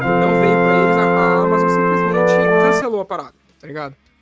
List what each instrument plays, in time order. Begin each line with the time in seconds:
0.00 tuba F3, trombone C4, horn A4, trumpet F5
1.43 trumpet C5
2.11 trombone B3, trumpet D5
2.47 trombone A3